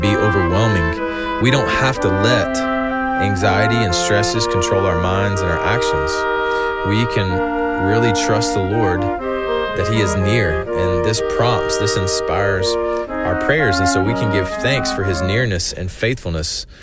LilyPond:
<<
  \new Staff \with { instrumentName = "flute" } { \time 4/4 \tempo 4 = 124 c''2 b'4 c''4 | d''4 e''4 g''4 f''4~ | f''4 d''4. dis''4.~ | dis''2. f''4~ |
f''2 g''8 f''8 dis''4~ | dis''2 d''4 dis''4~ | dis''2 d''4 dis''4 | f''4 dis''2 cis''4 | }
  \new Staff \with { instrumentName = "oboe" } { \time 4/4 g'4 a'4 b'4 a'4 | g'2. f'4 | a'4 ais'2.~ | ais'1~ |
ais'2. c''4~ | c''8 ais'8 gis'4 ais'2~ | ais'2. gis'8 fis'8 | f'4 ais'4 gis'8 fis'8 f'4 | }
  \new Staff \with { instrumentName = "clarinet" } { \time 4/4 e'1 | d'4 c'2. | f'2. g'4~ | g'2. d'4~ |
d'2 dis'8 f'8 g'4 | gis'4. g'8 f'4 g'4~ | g'2 f'4 dis'4 | cis'2 c'4 gis4 | }
  \new Staff \with { instrumentName = "bassoon" } { \time 4/4 c'4 a4 gis4 a4 | b4 c'2 a4 | f4 ais4 ais,4 dis4~ | dis2. ais4~ |
ais2 dis'8 d'8 c'8 ais8 | gis8 g8 f4 ais4 dis4~ | dis2 ais4 c'4 | cis'4 fis4 gis4 cis4 | }
>>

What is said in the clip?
be overwhelming. We don't have to let anxiety and stresses control our minds and our actions. We can really trust the Lord that He is near. And this prompts, this inspires our prayers. And so we can give thanks for his nearness and faithfulness,